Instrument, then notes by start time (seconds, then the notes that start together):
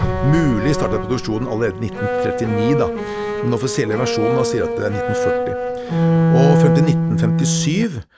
double bass
0.00 F#3
1.95 B3
2.46 A#3
2.95 G#3
3.95 A#3
4.91 B3
5.89 E3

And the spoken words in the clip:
Mulig startet produksjonen allerede i 1939, da, men den offisielle versjonen sier at det er 1940. Og frem til 1957